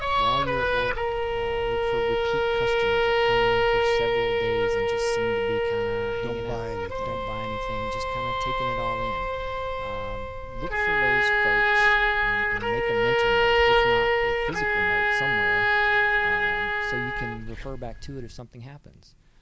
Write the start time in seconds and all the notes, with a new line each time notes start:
0.00 C#5
0.46 B4
0.96 A#4
6.89 C5
10.70 G#4
12.61 A#4
14.53 G#4